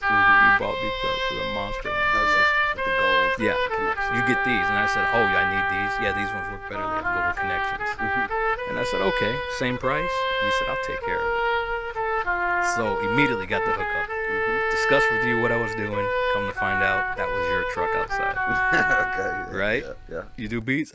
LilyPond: \new Staff \with { instrumentName = "oboe" } { \time 4/4 \tempo 4 = 98 g'4 c''2 d''4~ | d''8 c''4 b'8 a'8 g'4.~ | g'2. dis'8 f'8 | g'8. gis'16 g'8 a'8 b'2 |
c''2 ais'4. a'8 | f'4 ais'4 a'8 gis'8 a'4~ | a'2 b'4 fis'4 | b'4 a'8 g'8 fis'2 | }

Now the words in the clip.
Mm-hmm. You bought me the, the monster ones. Oh yeah, says- with the gold. yeah. connections. You get yeah. these. And I said, Oh, I need these. Yeah, these ones work better. They have gold connections. Mm-hmm. And I said, Okay, same price. You said, I'll take care of it. So immediately got the hookup. Mm-hmm. Discussed with you what I was doing. Come to find out that was your truck outside. okay. Yeah, Right? Yeah. yeah. You do beats?